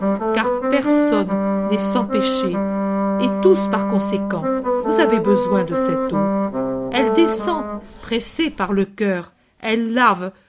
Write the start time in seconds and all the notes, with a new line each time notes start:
0.00 G3
0.18 A3
0.41 B3
0.60 C4
0.83 D4
1.27 G3
2.08 C4
2.52 G3
4.40 C4
4.62 B3
4.83 A3
5.22 B3
5.70 C4
6.11 G3
6.50 C3
6.94 A3
7.37 G#3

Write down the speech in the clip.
car personne n'est sans péché, et tous par conséquent, vous avez besoin de cette eau. Elle descend, pressée par le cœur, elle lave,